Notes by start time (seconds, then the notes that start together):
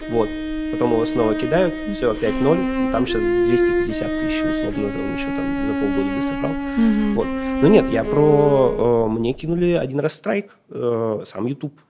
0.00 D#4
2.23 C4
3.07 F4
3.89 D#4
4.72 C#4
7.20 C4
8.02 G#3